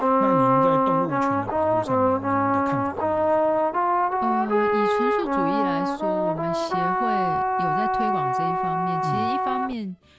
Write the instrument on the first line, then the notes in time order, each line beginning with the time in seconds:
trombone
0.00 C4
1.08 C#4
1.51 D#4
1.86 C4
2.20 C#4
3.00 D#4
3.73 F4
4.11 F#4
4.49 G#4
5.24 C#4
5.99 D#4
6.36 E4
6.70 F#4